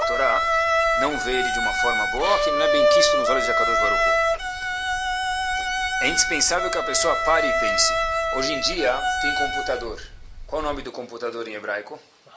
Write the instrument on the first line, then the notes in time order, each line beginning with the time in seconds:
violin
0.00 E5
1.10 F#5
2.20 D5
3.26 E5
4.38 F#5
6.57 E5
8.77 F#5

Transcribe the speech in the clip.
Torá não vê ele de uma forma boa, que não é bem quisto nos olhos de Akadosh Baruch. É indispensável que a pessoa pare e pense. Hoje em dia tem computador. Qual é o nome do computador em hebraico?